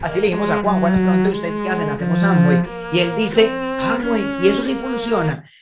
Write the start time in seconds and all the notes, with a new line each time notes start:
0.02 A#3
0.31 G#3
0.65 F#3
1.32 G#3
1.99 F3
2.65 A#3
3.33 C4
4.02 C#4
4.65 A#3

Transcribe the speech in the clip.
Así le dijimos a Juan, Juan nos preguntó, ¿y ustedes qué hacen? Hacemos Amway. Y él dice, Amway, y eso sí funciona.